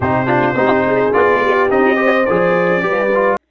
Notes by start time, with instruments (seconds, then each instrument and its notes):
0.00 tuba C3, trombone D#4, horn G4, trumpet C5
0.26 trombone D4, horn F4
0.54 tuba C4, trombone D#4, horn G4
0.85 horn G#4
1.12 tuba B3, trombone F4, trumpet D5
1.42 horn G4
1.70 tuba C4, trombone D#4, trumpet D#5
1.95 trombone G4, horn C5
2.25 tuba F3, trombone G#4, trumpet D5
2.81 tuba G3, trombone G4, horn B4
3.14 trombone F4